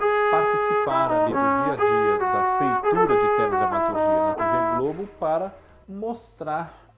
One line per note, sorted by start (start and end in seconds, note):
0.00 0.88 G#4
0.90 1.08 E4
1.08 1.30 D#4
1.33 1.77 C#4
1.78 2.19 G#4
2.19 2.83 F#4
2.83 2.94 G#4
2.95 3.06 A4
3.08 3.51 G#4
3.51 3.71 F#4
3.71 3.93 E4
3.93 4.37 D#4
4.38 4.82 E4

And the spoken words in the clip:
participar ali do dia a dia da feitura de teledramaturgia na TV Globo para mostrar